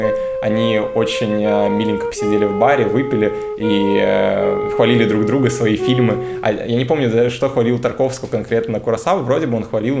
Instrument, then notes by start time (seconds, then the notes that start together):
saxophone
0.00 C5
1.41 A#4
2.15 G#4
3.59 A#4
4.36 G#4
5.75 F#4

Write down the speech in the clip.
и они очень э, миленько посидели в баре, выпили и э, хвалили друг друга свои фильмы. А я не помню даже, что хвалил Тарковского конкретно Курасаву, вроде бы он хвалил у